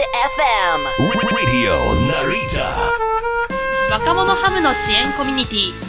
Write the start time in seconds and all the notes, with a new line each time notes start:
0.01 C5
2.75 A#4
2.98 A4
3.21 A#4
3.49 C5
3.98 A#4
4.48 G#4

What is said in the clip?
FM Radio Narita 若者ハムの支援コミュニティ